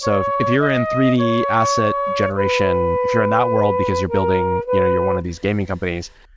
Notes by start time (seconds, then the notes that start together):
0.00 C#5
0.59 D#5
1.16 C#5
2.34 B4
4.07 A#4
4.65 B4